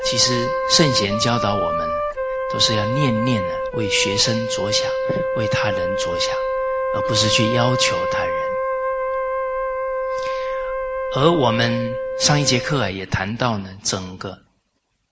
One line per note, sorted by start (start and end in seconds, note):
0.00 1.05 C5
1.08 2.13 D5
2.15 3.70 C5
3.70 4.23 B4
4.23 12.91 C5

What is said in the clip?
其实圣贤教导我们，都是要念念呢为学生着想，为他人着想，而不是去要求他人。而我们上一节课啊，也谈到呢，整个